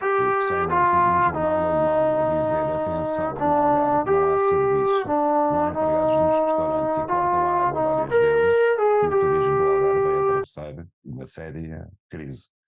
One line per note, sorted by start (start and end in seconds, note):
0.01 0.68 G4
0.69 1.33 F4
1.33 3.35 D#4
3.39 4.06 D4
4.06 5.06 G4
5.06 5.73 D4
5.73 7.08 D#4
7.08 7.73 F4
7.73 8.07 D#4
8.10 8.78 A#4
8.78 9.10 G#4
9.10 10.44 G4